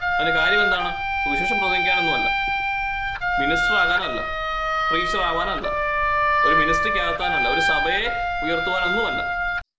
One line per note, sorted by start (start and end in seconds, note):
0.00 0.79 F5
0.79 3.19 G5
3.20 4.00 F5
4.01 5.61 D#5
5.63 7.19 D5
7.19 7.99 G5
8.03 9.61 F5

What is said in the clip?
അതിന്റെ കാര്യം എന്താണ്? സുവിശേഷം പ്രസംഗിക്കാനൊന്നുമല്ല. മിനിസ്റ്റർ ആകാനല്ല. പ്രീച്ചർ ആവാനല്ല. ഒരു മിനിസ്ട്രിക്ക് ആകത്താനല്ല ഒരു സഭയെ ഉയർത്തുവാനൊന്നുമല്ല.